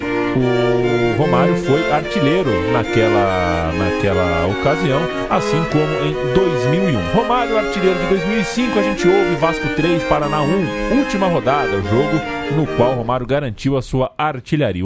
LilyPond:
<<
  \new Staff \with { instrumentName = "violin" } { \time 4/4 \tempo 4 = 147 ais'4 d''4 f''4 c''4 | f''4 d''4 c''8 ais'8 f''4 | fis''4 gis''4 f''4 fis''4 | dis''4 e''2 dis''4~ |
dis''2 f''2 | g''4 gis''4 f''4 g''4 | gis''8 g''8 ais''4 gis''2 | g''4 f''2 dis''4 | }
  \new Staff \with { instrumentName = "violin" } { \time 4/4 f'4 ais'2 a'4 | c''4 ais'4 a'4 ais'4~ | ais'4 gis'2 fis'4~ | fis'4 b'4 cis''4 b'4~ |
b'4 dis''4 cis''2~ | cis''4 c''4 ais'2 | c''4 cis''4 c''2 | g'4 c''4 ais'8 gis'8 g'4 | }
  \new Staff \with { instrumentName = "viola" } { \time 4/4 d'4 f'2.~ | f'2 dis'4 f'4 | dis'2 cis'2 | b8 cis'8 gis'4 fis'2~ |
fis'4 gis'2. | ais'4 dis'4 f'4 dis'4~ | dis'1~ | dis'2 d'4 ais4 | }
  \new Staff \with { instrumentName = "cello" } { \time 4/4 ais,4 ais4 d8 dis8 f4 | a4 ais4 c'4 d'4 | dis'4 c'4 cis'4 ais4 | b8 ais8 gis4 ais4 b4~ |
b4 c'4 cis'4 c'4 | ais4 c'4 d'4 dis'8 d'8 | c'8 ais8 gis8 g8 gis4 c'4 | ais4 gis4 ais4 dis4 | }
>>